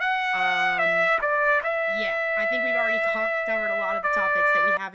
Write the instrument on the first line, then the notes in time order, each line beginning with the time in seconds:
trumpet
0.00 F#5
0.78 E5
1.21 D5
1.63 E5
4.03 D5